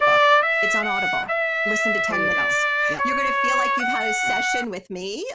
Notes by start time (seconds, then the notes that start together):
0.00 D5
0.42 E5
0.83 F#5
1.28 E5
2.11 D5
2.98 C#5
3.79 F#5